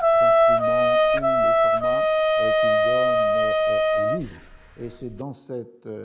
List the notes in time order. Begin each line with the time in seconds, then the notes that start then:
0.00 E5
0.59 D#5
1.20 E5
1.79 D#5